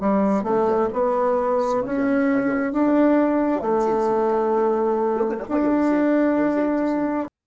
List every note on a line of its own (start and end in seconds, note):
0.00 0.43 G3
0.43 0.88 A3
0.93 1.83 B3
1.85 2.72 C#4
2.72 3.61 D4
3.61 5.43 A3
5.48 7.28 D4